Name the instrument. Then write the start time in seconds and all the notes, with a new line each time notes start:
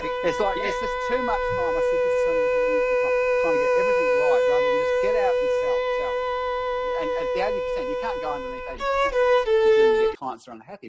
violin
0.00 B4
8.79 C#5
9.12 B4
9.45 A4